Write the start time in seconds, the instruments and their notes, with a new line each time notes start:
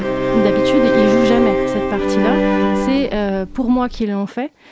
0.00 cello C3, viola D#4, violin G4 C5
1.97 cello G3, viola D4, violin B4